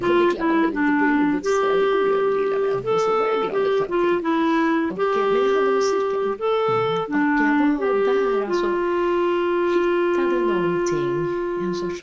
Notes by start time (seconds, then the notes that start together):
0.00 F4
0.37 E4
0.72 D4
1.42 G4
2.83 A4
3.51 G4
3.88 F4
4.21 E4
4.96 G4
6.38 A4
7.08 D4
7.78 G4
8.46 F4